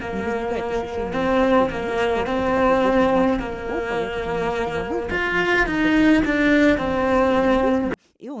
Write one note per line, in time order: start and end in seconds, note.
0.00 1.13 A#3
1.13 1.69 C4
1.70 2.26 A#3
2.26 3.39 C4
3.39 5.09 A#3
5.09 5.66 F4
5.66 6.22 D#4
6.25 6.78 D4
6.78 7.91 C4